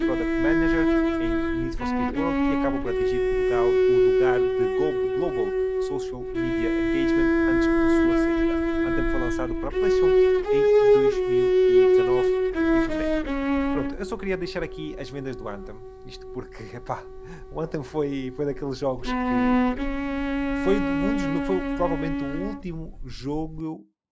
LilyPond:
\new Staff \with { instrumentName = "viola" } { \time 4/4 \tempo 4 = 85 e'2~ e'8 b8 cis'4 | fis'1~ | fis'4 e'2.~ | e'4.~ e'16 fis'4 gis'4 fis'16~ |
fis'4.~ fis'16 e'8 dis'8 cis'4 fis'16~ | fis'1~ | fis'2. b4 | cis'1 | }